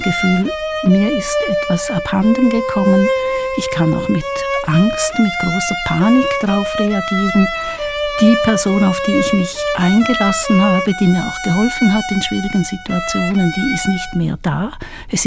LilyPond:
\new Staff \with { instrumentName = "violin" } { \time 4/4 \tempo 4 = 135 f''4 dis''4 d''2~ | d''4 c''2.~ | c''4. cis''4 dis''4 f''8~ | f''4. cis''4 dis''4 e''8~ |
e''4. d''2 cis''8~ | cis''4. d''8 fis''8 e''4 cis''8~ | cis''8 fis''2.~ fis''8~ | fis''4 e''4 fis''2 | }